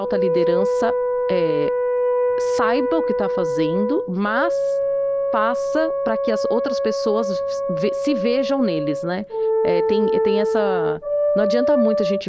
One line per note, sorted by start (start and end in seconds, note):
0.00 4.23 B4
4.23 9.30 C#5
9.30 10.99 A4
11.01 12.25 D5